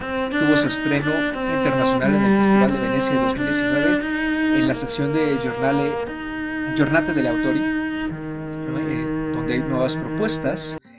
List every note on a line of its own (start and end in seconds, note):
0.00 0.31 C4
0.31 0.65 D4
0.66 0.99 D#4
1.01 1.34 D4
1.34 2.01 C4
2.02 2.68 G3
2.68 3.36 C4
3.36 4.01 D4
4.01 4.68 D#4
4.72 6.07 A#3
6.07 8.09 D#4
8.10 10.78 D#3